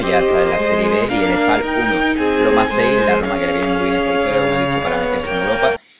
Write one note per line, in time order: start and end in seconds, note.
0.00 0.28 C4
0.00 0.55 G4
0.00 1.07 C5
0.00 1.08 D#5
0.31 0.57 A#3
0.55 1.09 G#3
0.55 1.08 G#4
1.08 1.62 A#3
1.08 1.62 D4
1.08 2.16 A#4
1.08 1.62 F5
1.62 2.16 D#4
1.62 2.69 D#4
1.62 2.16 G5
2.16 2.69 C4
2.16 2.69 G#4
2.16 3.23 G#5
2.69 3.23 G#3
2.69 5.23 G#4
2.69 3.23 C5
3.23 4.29 C#4
3.23 5.76 C#5
3.23 5.24 F5
4.29 4.83 C#3
4.83 5.23 B3
5.23 5.76 A#3
5.23 5.76 A#4
5.23 5.76 G5